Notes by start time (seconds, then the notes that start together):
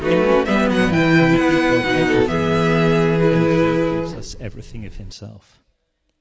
0.00 A3 D#4 F#4 B4
0.25 C#4
0.45 G3 B3 B4 E5
0.69 F#3 F#5
0.89 E3 E4 G5
1.36 B3 F#5
1.82 B2 D#4
2.07 A4
2.25 E3 B3 G#4 E5
3.19 E4 B4